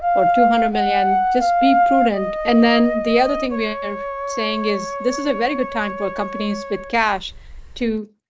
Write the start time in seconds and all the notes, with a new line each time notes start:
0.00 F5
0.70 F#5
1.40 F5
2.11 D#5
3.49 C#5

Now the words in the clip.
or 200 million, just be prudent. And then the other thing we are saying is this is a very good time for companies with cash to